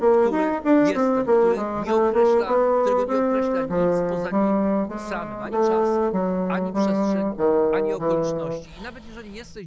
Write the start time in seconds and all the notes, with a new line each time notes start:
0.00 A#3
0.30 D#4
0.64 D4
0.94 C4
1.26 A#3
1.55 G#3
1.85 A3
2.13 A#3
2.46 B3
3.06 C4
3.69 F3
4.30 G3
4.88 G#3
5.51 A3
6.12 F#3
6.73 G3
7.37 D#3
7.98 E3